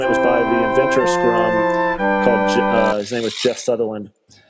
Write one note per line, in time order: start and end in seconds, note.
0.00 0.99 C3
0.00 0.98 E4
0.00 1.97 C5
0.00 0.99 G5
0.98 1.97 F3
0.98 1.47 F4
0.98 1.97 A5
1.49 1.97 E4
1.97 2.93 G3
1.97 2.93 D4
1.97 2.93 B4
1.97 2.93 G5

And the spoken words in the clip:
It was by the inventor of Scrum, called uh, his name was Jeff Sutherland,